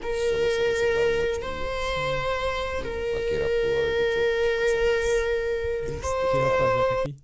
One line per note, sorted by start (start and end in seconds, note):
0.02 1.41 A#4
1.41 2.83 C5
2.83 6.01 A#4
6.02 7.06 C5